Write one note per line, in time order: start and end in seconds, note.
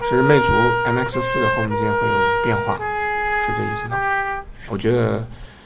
0.00 1.11 A#4
1.12 1.67 C5
1.69 2.79 A#4
2.79 3.89 G#4
3.89 4.45 G4